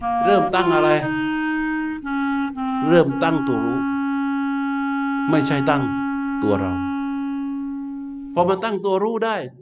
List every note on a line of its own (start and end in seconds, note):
0.01 0.51 A#3
0.52 0.99 F4
0.99 2.00 D#4
2.02 2.52 C#4
2.52 3.03 C4
3.05 8.43 C#4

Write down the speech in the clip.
เริ่มตั้งอะไรเริ่มตั้งตัวรู้ไม่ใช่ตั้งตัวเราพอมาตั้งตัวรู้ได้